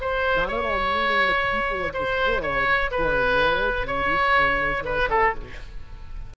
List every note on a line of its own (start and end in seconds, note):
0.00 0.48 C5
0.48 1.93 C#5
1.93 2.41 C5
2.42 2.90 C#5
2.91 3.86 B4
3.86 4.83 C#5
4.85 5.09 B4
5.09 5.34 A4